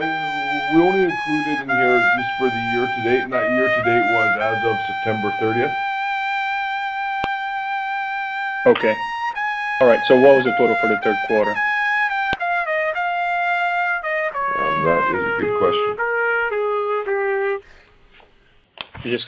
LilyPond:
\new Staff \with { instrumentName = "trumpet" } { \time 4/4 \tempo 4 = 109 g''2 gis''4 f''4 | g''2 dis''4 f''4 | g''1~ | g''1 |
ais''4 gis''2 f''4 | g''8 gis''16 ais''16 gis''4 g''8 f''8 dis''8 f''8~ | f''4. dis''8 cis''4 c''8 ais'8 | gis'4 ais'4 gis'4 g'4 | }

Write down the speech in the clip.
We only included in here just for the year to date, and that year to date was as of September 30th. Okay. All right. So what was the total for the third quarter? That is a good question. Just